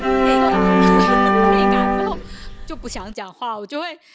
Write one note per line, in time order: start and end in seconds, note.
0.00 1.05 C4
0.00 0.52 C4
0.00 0.54 G4
0.00 0.51 E5
0.51 1.05 F#3
0.51 1.07 A4
0.51 2.11 D5
1.05 2.12 G3
1.05 1.31 B3
1.05 2.13 G4
1.31 1.58 A3
1.59 2.12 B3